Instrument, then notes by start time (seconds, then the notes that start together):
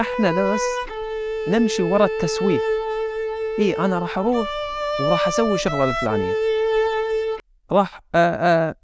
violin
0.00 B4
0.88 A4
4.32 D5
5.66 E5
6.08 A4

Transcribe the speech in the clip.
إحنا ناس نمشي ورا التسويف. إي أنا راح أروح وراح أسوي الشغله الفلانية. راح